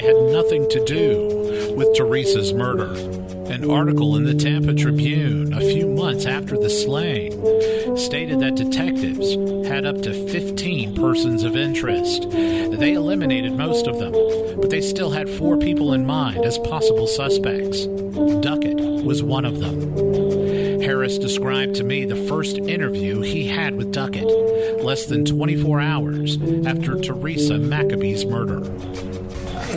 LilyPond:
\new Staff \with { instrumentName = "tuba" } { \time 4/4 \tempo 4 = 67 a4 gis4 a8 g8 fis4 | d2~ d16 g4 gis8.~ | gis16 a8 b8 c'4 g4.~ g16~ | g16 e'4 f'8 e'8 d'8 c'8 ais8 a16~ |
a16 g4 d'8 c'8 ais8 a8 g8.~ | g16 d'4 d4 g4.~ g16~ | g2. a4 | d4. e8 fis8 d8 g4 | }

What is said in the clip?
had nothing to do with Teresa's murder. An article in the Tampa Tribune a few months after the slaying stated that detectives had up to 15 persons of interest. They eliminated most of them, but they still had four people in mind as possible suspects. Duckett was one of them. Harris described to me the first interview he had with Duckett, less than 24 hours after Teresa McAbee's murder. I